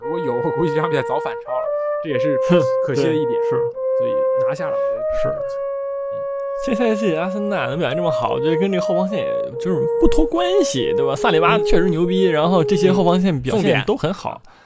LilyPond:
\new Staff \with { instrumentName = "horn" } { \time 4/4 \tempo 4 = 145 ais'2.~ ais'8 dis''8 | d''4 c''2 ais'4~ | ais'4 c''2 cis''4 | dis''4 cis''2.~ |
cis''2. dis''4 | ais'4 dis''4 cis''4 ais'4~ | ais'4 cis''4 ais'4 gis'4~ | gis'4 ais'4 gis'2 | }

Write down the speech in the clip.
如果有，我估计这场比赛早反超了，这也是可惜的一点。是，所以拿下了，我觉得是。嗯，这赛季阿森纳能表现这么好，就是跟这个后防线也就是不脱关系，对吧？萨里巴确实牛逼，然后这些后防线表现都很好。